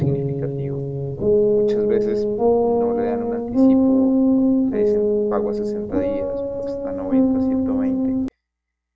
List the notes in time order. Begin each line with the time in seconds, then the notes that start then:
0.00 C#3
1.20 G#3
2.38 A#3
3.54 C4
4.72 G#3
5.92 C#4
7.10 C4